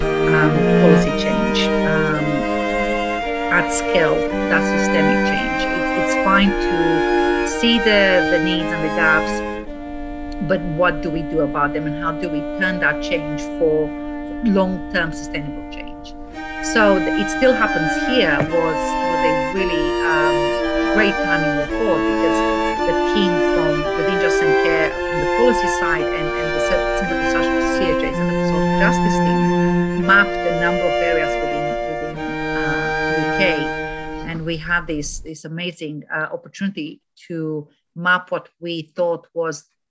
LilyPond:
<<
  \new Staff \with { instrumentName = "violin" } { \time 4/4 \tempo 4 = 56 dis''2 f''2 | g''2 gis''4 g''4 | gis''4 f''2.~ | f''2.~ f''16 g''8.~ |
g''4~ g''16 a''4 ais''4 g''8.~ | g''16 a''2 g''4 a''8.~ | a''16 g''2 a''4.~ a''16 | f''2 g''2 | }
  \new Staff \with { instrumentName = "violin" } { \time 4/4 g'8 gis'8 ais'4 c''4 ais'4 | b'4 c''4 ais'2 | c''4 ais'2.~ | ais'1~ |
ais'4~ ais'16 c''4 d''4.~ d''16~ | d''16 cis''4 d''4. c''4~ c''16~ | c''16 d''4 c''2~ c''8. | d''2 ais'2 | }
  \new Staff \with { instrumentName = "viola" } { \time 4/4 ais4 dis'2 d'4~ | d'4 dis'4 f'4 dis'4~ | dis'4 d'2.~ | d'2.~ d'16 dis'8.~ |
dis'2~ dis'16 f'4 e'8 d'16~ | d'16 e'4 f'4 g'4 f'8.~ | f'4~ f'16 e'4 f'4.~ f'16~ | f'2 dis'2 | }
  \new Staff \with { instrumentName = "cello" } { \time 4/4 dis8 f8 g4 gis4 ais4 | g4 c'4 d'4 dis'4 | gis4 ais2.~ | ais2.~ ais16 dis'8.~ |
dis'16 d'4 c'4 ais4.~ ais16~ | ais16 a4 d'4 e'4 f'8.~ | f'16 ais4 c'4 f4.~ f16 | ais2 dis2 | }
>>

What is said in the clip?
um, policy change um, at scale, that systemic change. It's, it's fine to see the, the needs and the gaps, but what do we do about them and how do we turn that change for, for long-term sustainable change? So the, it still happens here was was a really um, great timing report because the team from within Justice and Care from the policy side and, and the Center for Social CSJ Center for Social Justice team mapped a number of areas within within uh, UK, and we had this this amazing uh, opportunity to map what we thought was